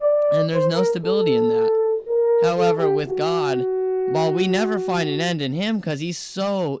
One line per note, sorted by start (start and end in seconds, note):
0.00 0.51 D5
0.52 0.74 C5
0.74 0.99 A#4
1.03 2.05 A4
2.06 2.55 A#4
2.55 2.78 A4
2.78 3.03 G4
3.07 5.36 F#4